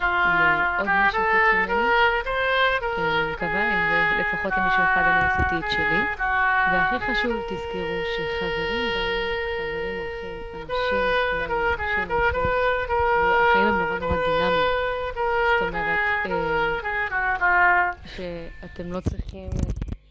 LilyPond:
\new Staff \with { instrumentName = "oboe" } { \time 4/4 \tempo 4 = 107 f'4. g'8 a'4 ais'4 | c''4 ais'4 gis'2 | fis'2 gis'4 fis'4~ | fis'8 gis'8 ais'2.~ |
ais'2. b'4~ | b'8 ais'8 gis'8 ais'8 b'4 ais'4~ | ais'4 b'2 ais'4 | gis'4 ais'4 gis'8 fis'8 f'4 | }